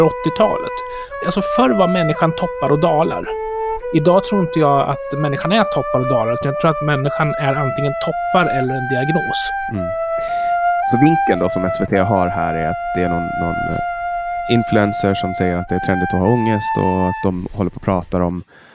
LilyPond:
\new Staff \with { instrumentName = "flute" } { \time 4/4 \tempo 4 = 111 b'2 cis''8 d''8 e''4 | b'2 a'4 b'4~ | b'4 cis''4 d''2~ | d''4 e''2 f''4 |
g''2 e''4 f''4 | g''4 e''4 f''2~ | f''1~ | f''4 g''4 a''2 | }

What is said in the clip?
80-talet. Alltså förr var människan toppar och dalar. idag tror inte jag att människan är toppar och dalar, utan jag tror att människan är antingen toppar eller en diagnos. Mm. Så vinkeln då som SVT har här är att det är någon, någon eh, influencer som säger att det är trendigt att ha ångest och att de håller på och pratar om